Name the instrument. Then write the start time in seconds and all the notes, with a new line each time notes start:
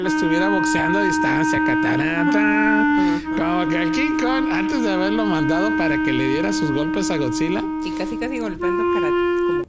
clarinet
0.00 D#4
2.14 D4
3.21 D#4
8.59 F4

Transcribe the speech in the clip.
lo estuviera boxeando a distancia, catarata. Como que el King Kong, antes de haberlo mandado para que le diera sus golpes a Godzilla. Y casi, casi golpeando como